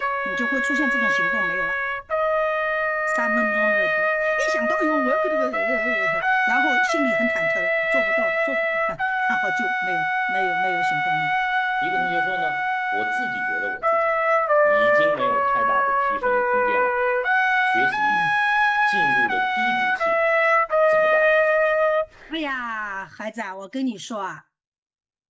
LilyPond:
\new Staff \with { instrumentName = "trumpet" } { \time 4/4 \tempo 4 = 87 cis''2. dis''4~ | dis''1 | e''4 fis''4 e''2~ | e''4 fis''2.~ |
fis''1 | e''4 d''4 cis''4. b'8~ | b'4 fis''4 gis''2 | fis''4 e''4 dis''2 | }